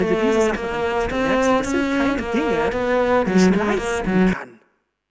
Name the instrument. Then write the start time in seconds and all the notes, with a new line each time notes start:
cello
0.00 A3
0.55 A#3
1.10 C4
1.64 C#4
2.19 A#3
2.72 B3
3.26 F#3
3.55 G#3
3.77 A#3
4.05 F#3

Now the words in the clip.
du dir diese Sachen anguckst, dann merkst du, das sind keine Dinge, die ich leisten kann.